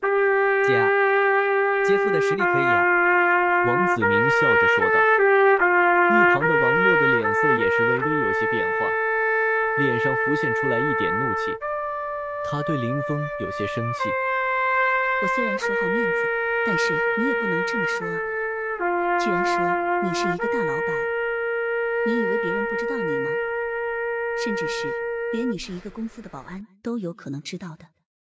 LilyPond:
\new Staff \with { instrumentName = "trumpet" } { \time 4/4 \tempo 4 = 75 g'2. f'4~ | f'4 ais'4 a'8 g'8 f'4 | ais'4 a'8 ais'8 a'2~ | a'2~ a'8 d''4.~ |
d''4. c''2 ais'8~ | ais'2~ ais'8 a'4 f'8~ | f'4. ais'2~ ais'8~ | ais'1 | }